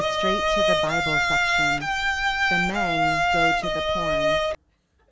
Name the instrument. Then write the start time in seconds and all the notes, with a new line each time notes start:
violin
0.00 D#5
0.88 F5
1.81 G5
2.74 F5
3.62 D#5